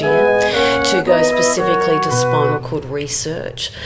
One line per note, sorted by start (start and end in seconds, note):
0.00 0.52 G#3
0.00 0.52 B3
0.00 0.26 E5
0.00 0.52 G#5
0.26 0.52 D#5
0.52 1.04 A#3
0.52 1.05 C#4
0.52 1.05 C#5
0.52 1.04 F#5
1.04 1.57 B3
1.04 1.31 D#4
1.04 1.55 B4
1.04 1.57 D#5
1.31 1.57 E4
1.55 2.10 F#3
1.55 2.63 F#4
1.55 2.07 A#4
1.55 2.09 C#5
2.07 2.63 B2
2.07 2.60 B4
2.07 2.62 B4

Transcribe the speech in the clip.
year to go specifically to spinal cord research,